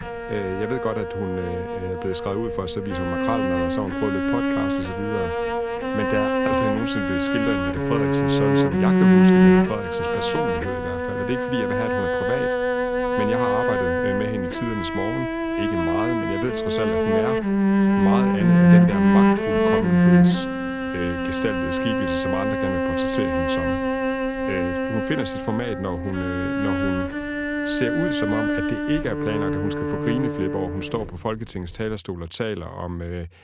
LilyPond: \new Staff \with { instrumentName = "cello" } { \time 4/4 \tempo 4 = 62 ais2. c'4 | cis'4 ais4 c'4 cis'4 | cis4 fis4 ais4 b4~ | b2. e'4~ |
e'4 a4 g4 f8 g8 | a8 f8 c'2.~ | c'2. cis'4 | d'2 d2 | }